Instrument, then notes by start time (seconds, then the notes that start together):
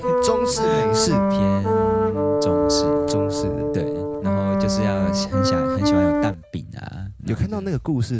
bassoon
0.00 B3
0.55 A3
1.08 G3
1.63 A3
2.12 D3
4.22 G3
5.30 C4
5.79 D4